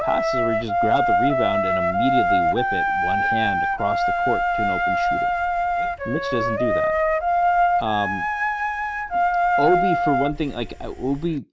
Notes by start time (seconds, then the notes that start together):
0.00 E5
0.67 F5
1.29 E5
1.91 F5
2.55 G5
3.78 F5
5.98 C#5
6.57 D#5
7.20 F5
7.84 G#5
9.09 F5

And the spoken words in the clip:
passes where he just grabbed the rebound and immediately whip it one hand across the court to an open shooter. Mm-hmm. Mitch doesn't do that. Um, Obi, for one thing, like uh, Obi,